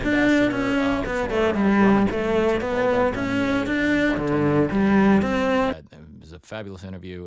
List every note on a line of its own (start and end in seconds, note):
0.03 0.51 D4
0.51 1.03 C#4
1.05 1.29 B3
1.29 1.54 A3
1.54 2.06 G3
2.10 2.60 A3
2.60 3.13 B3
3.14 3.66 C#4
3.66 4.17 D4
4.17 4.69 D3
4.71 5.22 G3
5.22 5.73 C4